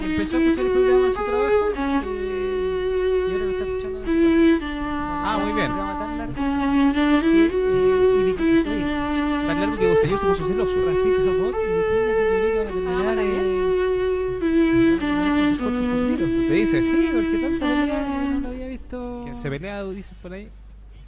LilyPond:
\new Staff \with { instrumentName = "viola" } { \time 4/4 \tempo 4 = 104 dis'8 e'8 fis'4 gis'4 cis'8 fis'8~ | fis'2. e'4 | d'2. cis'4 | d'8 e'8 fis'4. e'8 d'4~ |
d'4 a'8 g'8 fis'2 | a'2 fis'2~ | fis'4 e'4 d'4 b4 | e'2~ e'8 d'8 cis'4 | }